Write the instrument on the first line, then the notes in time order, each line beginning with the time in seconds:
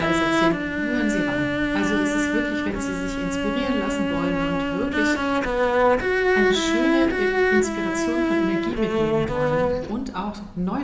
cello
0.00 E4
0.52 D4
2.74 C#4
4.92 D4
5.16 C#4
5.44 B3
6.00 F#4
6.54 E4
7.10 F#4
7.62 E4
8.75 A3
9.28 B3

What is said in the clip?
alles erzählen, hören Sie rein. Also es ist wirklich, wenn Sie sich inspirieren lassen wollen und wirklich eine schöne Inspiration von Energie mitnehmen wollen und auch neu